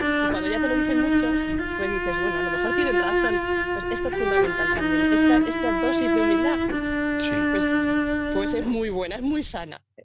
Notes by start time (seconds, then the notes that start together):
0.00 D4
0.32 D#4
1.58 F4
4.13 G4
4.45 F4
4.78 D#4
5.41 E4
6.71 D4